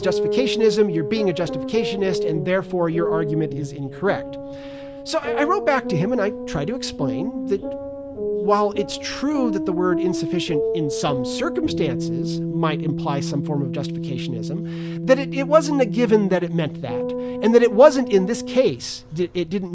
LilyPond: \new Staff \with { instrumentName = "tuba" } { \time 4/4 \tempo 4 = 103 gis2 cis'8 c'8 ais8 gis8 | fis4 gis4 cis4 cis'4~ | cis'4 ais4 b2 | c'4 cis'4 gis4 cis'4 |
dis'4 e'4 a4 b4 | e1~ | e1~ | e4 b2. | }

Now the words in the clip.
justificationism. You're being a justificationist and therefore your argument is incorrect. So i wrote back to him and i tried to explain that while it's true that the word insufficient in some circumstances might imply some form of justificationism, that it, it wasn't a given that it meant that, and that it wasn't in this case, it didn't